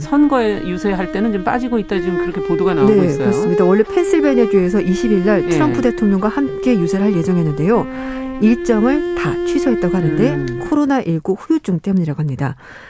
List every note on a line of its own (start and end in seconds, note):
0.02 1.92 D#4
1.92 2.30 F4
2.31 3.06 G4
3.06 3.83 G#4
3.85 4.62 G4
4.63 6.17 F4
6.18 7.71 G4
7.71 8.44 C4
8.44 10.73 F4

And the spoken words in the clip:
선거에 유세할 때는 좀 빠지고 있다 지금 그렇게 보도가 나오고 네, 있어요. 그렇습니다. 원래 펜실베니아 주에서 20일 날 예. 트럼프 예. 대통령과 함께 유세를 할 예정이었는데요. 일정을 다 취소했다고 하는데 음. 코로나 19 후유증 때문이라고 합니다.